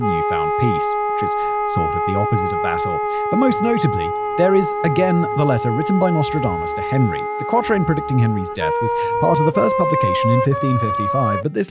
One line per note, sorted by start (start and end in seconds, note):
0.00 8.57 G#4
8.58 9.52 A#4
9.52 10.48 C5
10.48 11.43 C#5